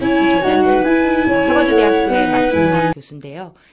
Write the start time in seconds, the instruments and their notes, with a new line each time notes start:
0.00 tuba C#4, viola E4, clarinet C#5, flute G#5
0.41 tuba D#4, viola F#4, flute F#5
0.65 clarinet B4
0.83 tuba E4, viola E4, flute G#5
1.03 tuba D#4
1.26 tuba C#4, clarinet C#5
1.47 tuba B3
1.68 tuba A3, flute F#5
2.08 tuba B3, viola D#4, clarinet B4
2.50 tuba E3, viola E4, flute G#5
2.73 viola D#4